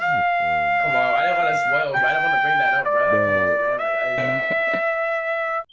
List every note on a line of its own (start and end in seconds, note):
0.00 1.87 F5
1.93 2.84 G5
2.84 3.78 D5
3.78 5.65 E5